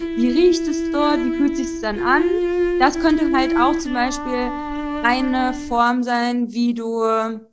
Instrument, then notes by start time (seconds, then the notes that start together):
viola
0.00 E4
1.95 F4
2.93 E4
3.84 D4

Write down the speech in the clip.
wie riecht es dort, wie fühlt sich es dann an? Das könnte halt auch zum Beispiel eine Form sein, wie du,